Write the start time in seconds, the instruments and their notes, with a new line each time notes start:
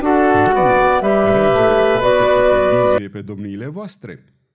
0.00 bassoon D4, clarinet F#4, oboe A4, flute F#5
0.54 bassoon B3, oboe D5
1.01 bassoon G3, clarinet G4, oboe B4, flute E5
1.52 bassoon A3
2.00 bassoon B3, clarinet F#4, flute D5